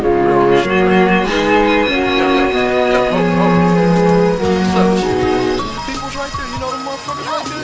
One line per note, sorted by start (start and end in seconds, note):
0.00 0.63 C#3
0.00 0.62 G#3
0.00 0.64 F4
0.00 1.27 C#5
0.63 1.23 F#3
0.63 1.27 A#3
0.63 1.25 F#4
1.23 1.85 G#3
1.23 1.86 D#4
1.23 1.87 G#4
1.23 1.89 B4
1.86 2.51 A#3
1.86 2.49 C#4
1.86 3.14 F#4
1.86 2.52 C#5
2.52 3.76 B3
2.52 3.12 B3
2.52 3.13 D#5
3.12 4.37 F3
3.12 4.36 G#4
3.12 3.76 C#5
3.76 4.38 G#3
3.76 4.38 B4
4.36 5.01 F#3
4.36 5.02 A#3
4.36 5.61 F#4
4.36 5.01 A#4
5.01 5.64 B2
5.01 5.65 D#4
5.01 5.64 G#4